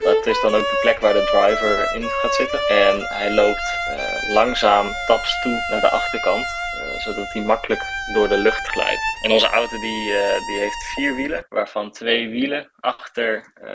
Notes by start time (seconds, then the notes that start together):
0.00 A4
0.27 B4
0.48 C#5
1.02 D5
1.47 E5
2.02 C#5
2.48 D5
3.00 F5
3.97 G5
4.44 F5
7.69 G5
8.69 A5
9.16 A#5